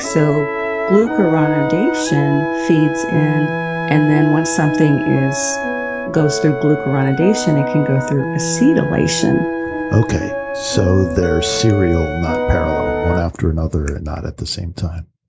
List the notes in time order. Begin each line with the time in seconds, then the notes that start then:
0.00 C#4 E4 A4 E5
1.05 D#4 B4 F#5
2.04 E4 G#5
3.07 E3
4.11 E4
4.62 D#4
5.12 C#4 C#5
5.62 B3
6.13 A3 F#5
7.17 B3 D#4 B4
8.16 E3 E4 G#5
9.18 E4
9.70 D#4
10.17 C#4 C#5
10.72 B3
11.21 A3 F#5
12.23 B3 D#4 B4
12.72 A4